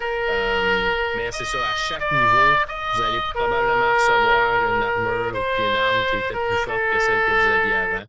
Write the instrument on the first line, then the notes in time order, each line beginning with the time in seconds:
oboe
0.00 A#4
1.32 D#5
1.99 D5
2.68 D#5
3.35 A#4
5.33 C5
6.33 A#4
6.68 A4